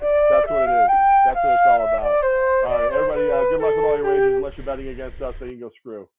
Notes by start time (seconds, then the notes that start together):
0.00 D5
0.46 E5
0.66 F5
0.87 G5
1.34 F5
1.78 E5
2.01 D5
2.22 C5
2.69 D5
2.90 C5
3.14 B4
3.58 A4
4.02 G4